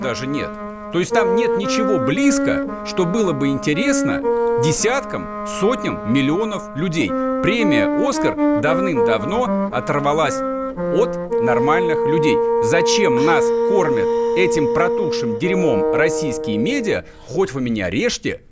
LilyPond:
\new Staff \with { instrumentName = "bassoon" } { \time 4/4 \tempo 4 = 113 gis2 ais4 c'4 | cis'4 gis2 cis'4 | ais4 gis2.~ | gis4~ gis16 c'4 d'4 dis'8 d'16~ |
d'16 c'8 ais8 gis8 g8 gis4 c'8.~ | c'16 f4 ais2~ ais8.~ | ais1~ | ais4 dis2. | }